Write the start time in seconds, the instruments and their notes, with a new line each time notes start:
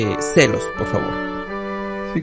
0.00 bassoon D3, trombone F#4, viola A4, oboe D5
0.35 bassoon E3, trombone G4
0.73 bassoon F#3, viola D4, trombone A4
1.46 bassoon G3, trombone G4, viola B4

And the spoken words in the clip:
celos, por favor? Sí,